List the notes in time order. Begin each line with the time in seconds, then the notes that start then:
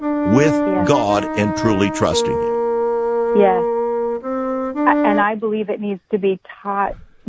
0.00 D4
1.08 D#4
2.10 A#3
4.22 C4
4.74 D4